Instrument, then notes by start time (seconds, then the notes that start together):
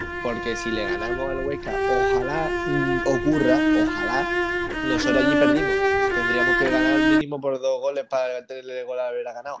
cello
0.00 F4
1.68 G4
2.21 F4
3.32 D#4
3.86 F4
4.73 D#4
5.01 D4
5.56 G4
6.11 F4
6.68 D#4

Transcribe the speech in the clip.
Porque si le ganamos al Huesca, ojalá mm, ocurra, ojalá, nosotros allí perdimos. Tendríamos que ganar mínimo por dos goles para tenerle gol a haber ganado.